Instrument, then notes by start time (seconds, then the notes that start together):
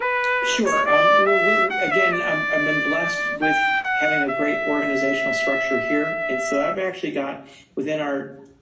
trumpet
0.00 B4
0.65 C#5
0.85 D5
1.26 E5
1.70 F#5
1.91 E5
2.12 D5
3.40 G5
3.84 F#5
4.27 E5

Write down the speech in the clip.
Sure. Um, well, we, again, i I've been blessed with having a great organizational structure here. And so I've actually got within our